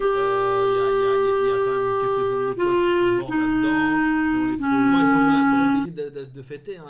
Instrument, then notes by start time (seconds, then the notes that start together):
clarinet
0.00 G4
2.56 F4
3.28 D#4
4.58 C#4